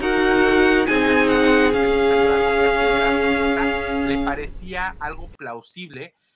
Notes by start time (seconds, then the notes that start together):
0.00 D#4 F#4 A#4 F#5
0.86 C4 D#4 G#4 G#5
1.28 F#5
1.73 C#4 F5